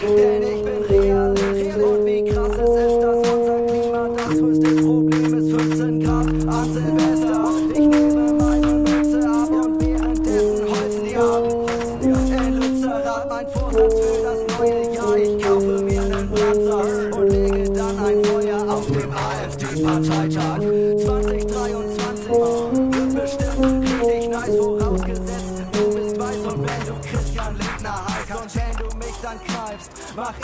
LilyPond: \new Staff \with { instrumentName = "tuba" } { \time 4/4 \tempo 4 = 70 gis4 g4 gis4 ais4~ | ais4 dis2. | dis'4 d'2 dis'4 | gis4 ais4 c'4 cis'4 |
a4 ais8 gis8 g4 gis4 | g4 gis4 cis4 dis4 | gis2 ais8 c'8 cis'8 c'8 | ais8 gis8 fis4 gis4 cis4 | }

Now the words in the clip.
denn ich bin Realist. Und wie krass es ist, dass unser Klima das größte Problem ist. 14 Grad an Silvester. Ich nehme meine Mütze ab und währenddessen holzen die ab. In Lützerath mein Vorsatz für das neue Jahr. Ich kaufe mir einen Brandsack und lege dann ein Feuer auf dem AfD-Parteitag. 2023 wird bestimmt richtig nice, vorausgesetzt bist weiß und wenn du Christian Lindner heißt und wenn du mich dann kneifst, mach